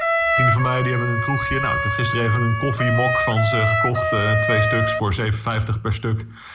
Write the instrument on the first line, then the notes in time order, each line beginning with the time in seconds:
trumpet
0.00 E5
0.57 C#5
2.77 D#5
3.35 E5
3.94 D#5